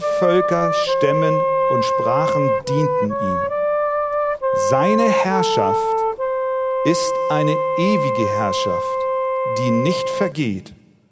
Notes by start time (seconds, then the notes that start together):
0.00 D5
0.85 C5
2.64 B4
3.07 C#5
3.49 D5
4.40 C5
5.26 A4
6.17 C5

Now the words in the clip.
Völker, Stämmen und Sprachen dienten ihm. Seine Herrschaft ist eine ewige Herrschaft, die nicht vergeht